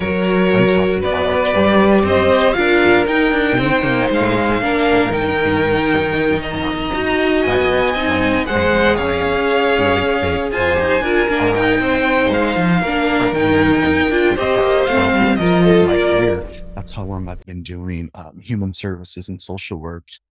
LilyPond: <<
  \new Staff \with { instrumentName = "violin" } { \time 4/4 \tempo 4 = 117 cis''2 d''2 | dis''4 f''4 g''2 | f''2 g''2~ | g''8 ais''2 gis''4.~ |
gis''8 fis''4 f''2~ f''8~ | f''8 gis''2 g''4. | f''2 g''2 | dis''4 f''4 dis''4 d''4 | }
  \new Staff \with { instrumentName = "violin" } { \time 4/4 ais'2 b'2 | c''4 ais'2 c''4~ | c''4 ais'2.~ | ais'8 dis''2.~ dis''8~ |
dis''8 c''4 cis''2~ cis''8~ | cis''8 c''4 ais'4. c''4~ | c''4 ais'2. | c''2 ais'8 a'8 ais'4 | }
  \new Staff \with { instrumentName = "viola" } { \time 4/4 fis'2. g'4~ | g'4 f'4 dis'2~ | dis'4 d'4 dis'2~ | dis'4. fis'2 dis'8~ |
dis'8 gis'2.~ gis'8~ | gis'4 g'8 f'8 d'8 dis'4.~ | dis'4 d'4 dis'4. f'8 | g'4 c'4 f'2 | }
  \new Staff \with { instrumentName = "cello" } { \time 4/4 fis2 b4 g4 | c'4 d'4 dis'8 d'8 c'8 ais8 | gis4 ais4 dis2~ | dis4. dis'4 b4 c'8~ |
c'8 gis4 cis'2~ cis'8~ | cis'8 f'8 dis'8 d'8 ais8 dis'8 c'4 | gis8 f8 ais4 dis4 dis'8 d'8 | c'8 ais8 a8 g8 f4 ais4 | }
>>